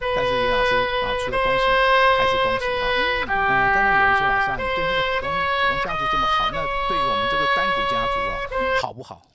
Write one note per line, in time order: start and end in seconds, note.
0.01 1.31 B4
1.31 2.60 C5
2.60 3.25 B4
3.27 4.58 G4
4.58 5.22 C5
5.22 5.87 C#5
5.87 6.52 D#5
6.52 8.48 C#5
8.50 8.82 C5